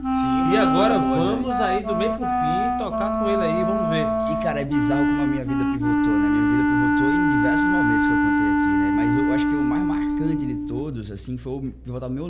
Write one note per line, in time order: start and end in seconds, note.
0.00 1.44 C4
1.44 1.80 B3
1.82 2.18 A3
2.18 2.88 B3
2.88 4.68 A3
4.68 5.40 D4
5.43 5.78 C#4
5.78 10.84 D4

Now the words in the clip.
Sim, E agora boa já vamos aí do meio pro fim tocar com ele aí, vamos ver. E, cara, é bizarro como a minha vida pivotou, né? Minha vida pivotou em diversos momentos que eu contei aqui, né? Mas eu acho que o mais marcante de todos, assim, foi o pivotar o meu